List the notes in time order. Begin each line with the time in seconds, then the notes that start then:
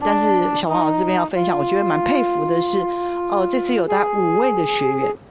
0.00 D4
0.65 D#4
1.30 F4
3.85 G#4